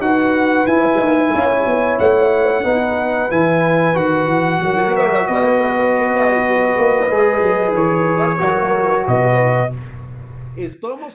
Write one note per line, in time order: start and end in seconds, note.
0.00 0.66 D#4
0.00 0.67 F#4
0.00 1.33 B4
0.00 0.66 F#5
0.66 0.99 E4
0.66 2.63 E4
0.66 1.98 G#5
0.99 1.32 D#4
1.33 1.65 C#4
1.33 2.63 C#5
1.65 1.98 B3
1.99 2.64 A3
1.99 3.30 F#5
2.63 3.30 B3
2.63 3.29 D#4
2.63 4.61 B4
3.30 3.95 E3
3.30 3.94 E4
3.30 3.96 G#5
3.94 4.27 D#3
3.94 7.07 F#4
3.94 4.95 F#5
4.27 4.59 E3
4.62 5.28 F#3
4.62 5.27 A#4
4.95 5.26 E5
5.26 6.76 B3
5.26 8.40 B4
5.26 7.74 D#5
6.78 7.10 A#3
7.10 7.42 G#3
7.10 8.38 G#4
7.42 7.73 F#3
7.73 8.39 E3
7.73 9.07 C#5
8.38 9.07 F#3
8.38 9.70 F#4
8.38 9.06 A#4
9.06 9.73 B2
9.06 9.72 B4
9.06 9.73 D#5